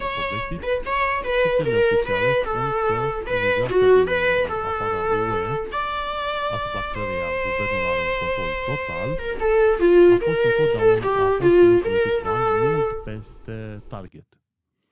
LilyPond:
\new Staff \with { instrumentName = "viola" } { \time 4/4 \tempo 4 = 147 cis''4. b'8 cis''4 b'4 | ais'4 b'4 a'2 | b'4 fis'4 b'4 a'4~ | a'2 d''2~ |
d''4 c''2.~ | c''2~ c''8 ais'8 a'4 | f'4 ais'4. a'8 g'4 | f'4 ais'4 a'2 | }